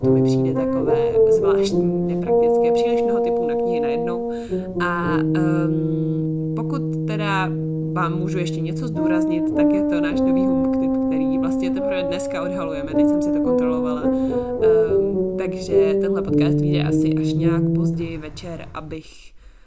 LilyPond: \new Staff \with { instrumentName = "tuba" } { \time 4/4 \tempo 4 = 107 c4 c'8 ais8 a8 g8 f4 | ais1 | fis8 f8 dis2.~ | dis1 |
dis'4 d'4 c'2~ | c'4 cis'2 d'4 | b4 c'8 b8 a8 g8 fis4 | g4 d4 dis4 e4 | }